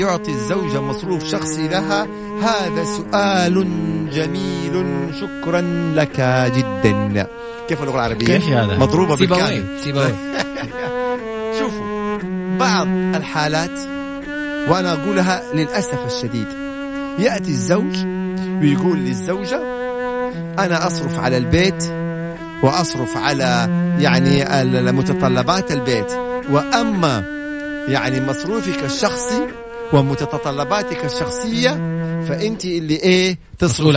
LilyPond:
\new Staff \with { instrumentName = "cello" } { \time 4/4 \tempo 4 = 59 gis4 dis4 gis4 gis,4 | cis4 cis'4 c'4 ais4 | gis4 cis'4. b8 a8 gis8 | fis4 cis'4 d'8 cis'8 b4 |
cis'4 fis2 b4 | e2 e'4 f4 | fis4 b4 cis'8 d'4. | cis'8 b8 ais4 b4 e4 | }